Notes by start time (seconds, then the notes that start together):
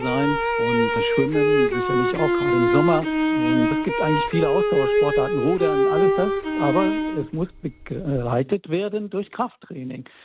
0.00 A#4
1.32 G#4
1.71 F#4
2.16 F4
3.03 D#4
3.87 A#4
4.31 G#4
5.58 G4
6.43 D#4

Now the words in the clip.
sein und Schwimmen sicherlich auch, gerade im Sommer. Und es gibt eigentlich viele Ausdauersportarten, Rudern, alles das. Aber es muss begleitet werden durch Krafttraining.